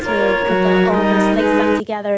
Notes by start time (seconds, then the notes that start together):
0.00 A#3 F4 A#4 C#5
0.48 F#3 F#4
0.91 G3 D#4 D#5
1.36 G#3 G#4 B4